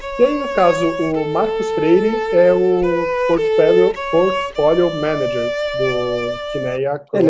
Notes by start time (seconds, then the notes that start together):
0.00 C#5
1.14 A4
2.82 B4
3.37 A4
3.95 C#5
4.54 D5